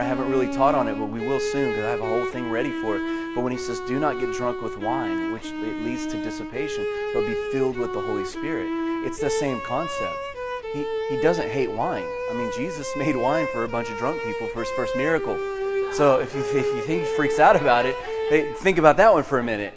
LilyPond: \new Staff \with { instrumentName = "violin" } { \time 4/4 \tempo 4 = 103 cis'2 gis'4. fis'8 | e'2 fis'2~ | fis'16 e'4 dis'2 gis'8.~ | gis'4~ gis'16 fis'4 e'4. a'16~ |
a'16 cis''4. b'8 a'4.~ a'16~ | a'16 b'4.~ b'16 c''4. ais'8~ | ais'4 c''4 g'2 | gis'4 a'4 b'4 a'4 | }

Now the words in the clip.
I haven't really taught on it, but we will soon because I have a whole thing ready for it. But when he says, do not get drunk with wine, which it leads to dissipation, but be filled with the Holy Spirit, it's the same concept. He, he doesn't hate wine. I mean, Jesus made wine for a bunch of drunk people for his first miracle. So if you, if you think he freaks out about it, hey, think about that one for a minute.